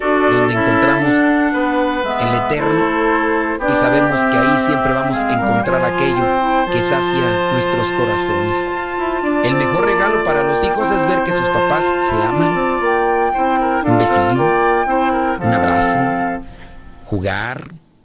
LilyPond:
<<
  \new Staff \with { instrumentName = "flute" } { \time 4/4 \tempo 4 = 117 d''4 e''4 fis''2 | e''4 c''2 d''4 | e''2 f''4 gis''4 | g''4 a''2.~ |
a''1 | g''2 a''2~ | a''4 g''2 f''4 | g''2 f''2 | }
  \new Staff \with { instrumentName = "oboe" } { \time 4/4 a'2. b'4~ | b'4 a'2 g'4~ | g'2 gis'8 ais'8 c''4~ | c''1~ |
c''2 d''2~ | d''4 c''2. | d''2 c''8 ais'8 a'4 | d''4 c''8 ais'8 a'2 | }
  \new Staff \with { instrumentName = "clarinet" } { \time 4/4 fis'4 e'4 d'2 | b4 e'2 d'4 | c'2. f'4~ | f'8 e'8 f'2.~ |
f'1~ | f'4 e'4 f'2~ | f'2 e'4 f'4~ | f'4 e'4 c'2 | }
  \new Staff \with { instrumentName = "bassoon" } { \time 4/4 d'4 cis'4 d'4 b4 | gis4 a2 b4 | c'2 gis8 g8 f4 | c'4 f2.~ |
f4 f'8 e'8 d'8 c'8 ais8 a8 | ais4 c'4 f4 f'8 e'8 | d'8 c'8 ais4 c'4 d'8 c'8 | ais4 c'4 f2 | }
>>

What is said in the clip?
donde encontramos el eterno y sabemos que ahí siempre vamos a encontrar aquello que sacia nuestros corazones. El mejor regalo para los hijos es ver que sus papás se aman. Un besillo, un abrazo, jugar,